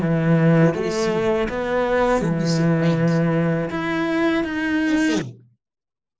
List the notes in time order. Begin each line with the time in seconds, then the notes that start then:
0.00 E3
0.74 A3
1.48 B3
2.21 E3
3.70 E4
4.44 D#4